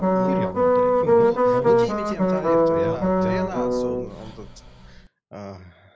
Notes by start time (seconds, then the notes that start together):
0.00 F#3
0.53 B3
1.05 A#3
1.35 B3
1.63 A#3
1.87 G#3
2.18 F#3
2.41 E3
3.00 F#3
3.51 B2